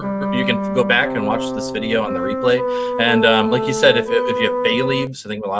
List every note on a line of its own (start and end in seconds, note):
0.00 0.98 G3
0.98 2.00 C3
2.04 2.55 C4
2.55 3.04 B3
3.04 4.05 A3
4.05 5.07 B3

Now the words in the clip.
you can go back and watch this video on the replay. And um, like you said, if, if you have bay leaves, I think a lot